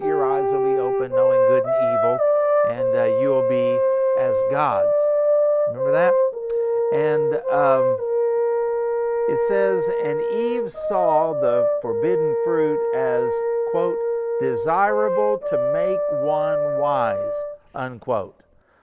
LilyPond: \new Staff \with { instrumentName = "horn" } { \time 4/4 \tempo 4 = 109 g'2 c''4 e''4 | d''4 c''2.~ | c''8 d''2 c''4 ais'8~ | ais'4. c''4 ais'4.~ |
ais'2.~ ais'8 dis''8~ | dis''8 d''4 ais'2~ ais'8~ | ais'2. c''4 | d''1 | }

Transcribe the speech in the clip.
your eyes will be open, knowing good and evil, and uh, you will be as gods. Remember that? And um, it says, And Eve saw the forbidden fruit as, quote, desirable to make one wise, unquote.